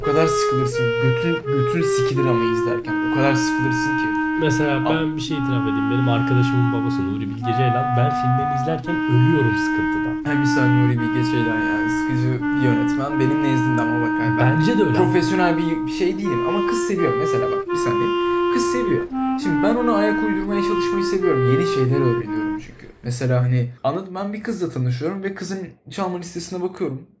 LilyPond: \new Staff \with { instrumentName = "clarinet" } { \time 4/4 \tempo 4 = 85 gis'4 ais'4 gis'8 g'8 f'4 | dis'2.~ dis'8 cis'8~ | cis'2~ cis'8 b4.~ | b8 dis'2 d'4 dis'8~ |
dis'4. d'4 dis'4.~ | dis'2. f'4 | g'4 f'2 c'8 d'8 | dis'4 f'4 g'4 f'8 dis'8 | }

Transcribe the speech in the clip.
kadar sıkılırsın. Götün götün sikilir ama izlerken. O kadar sıkılırsın ki. Mesela ben bir şey itiraf edeyim. Benim arkadaşımın babası Nuri Bilge Ceylan. Ben filmlerini izlerken ölüyorum sıkıntıdan. Hem misal Nuri Bilge Ceylan yani sıkıcı bir yönetmen. Benim nezdimde ama bak yani ben Bence de öyle. profesyonel bir şey değilim ama kız seviyor. Mesela bak bir saniye. Kız seviyor. Şimdi ben ona ayak uydurmaya çalışmayı seviyorum. Yeni şeyler öğreniyorum çünkü. Mesela hani anladım ben bir kızla tanışıyorum ve kızın çalma listesine bakıyorum.